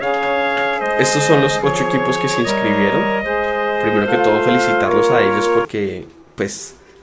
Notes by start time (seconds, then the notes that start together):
0.00 C#3 G#4 C#5 F5
0.80 G#3 C5 D#5
1.61 F3 C#5
2.44 G3 A#4 D#5
3.23 G#3 G#4 C5
4.04 A3 F4 F5
4.84 A#3 A#4 C#5